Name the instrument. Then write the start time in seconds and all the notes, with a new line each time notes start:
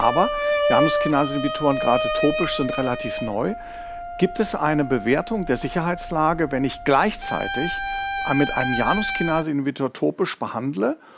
violin
0.00 D5
1.12 D#5
3.34 F5
7.21 G5